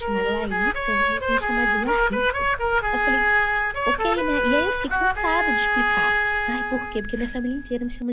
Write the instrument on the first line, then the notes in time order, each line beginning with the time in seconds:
oboe
0.00 A#4
0.50 G#4
0.74 C#5
1.21 C5
1.40 G#4
1.86 A#4
2.12 B4
2.33 C#5
2.59 A#4
2.81 G#4
3.74 C#5
3.98 A4
4.16 B4
4.89 F#4
5.15 G#4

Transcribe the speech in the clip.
chamar Laísa, me chamar de Larissa. Eu falei, ok, né? E aí eu fiquei cansada de explicar. Ai, por quê? Porque minha família inteira me chama